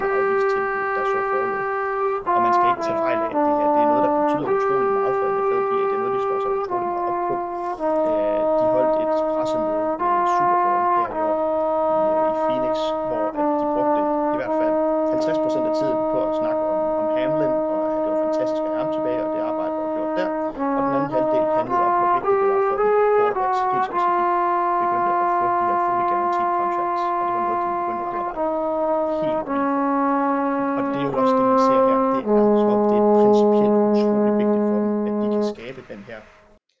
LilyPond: \new Staff \with { instrumentName = "trombone" } { \time 4/4 \tempo 4 = 54 g'2 f'8 e'8 d'4 | g'2 f'4 dis'4~ | dis'4 f'4 dis'2 | d'4 dis'2.~ |
dis'2~ dis'8 cis'8 dis'8 f'8 | g'8 gis'8 fis'8 f'2~ f'8~ | f'4. dis'4 cis'4. | c'4 gis2. | }